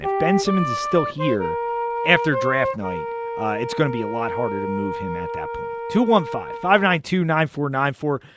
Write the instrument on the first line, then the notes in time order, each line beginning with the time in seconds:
saxophone
0.02 G4
0.44 D5
1.17 C5
1.37 A#4
2.30 C5
2.81 A#4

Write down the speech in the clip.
If Ben Simmons is still here after draft night, uh, it's going to be a lot harder to move him at that point. 215 592 9494.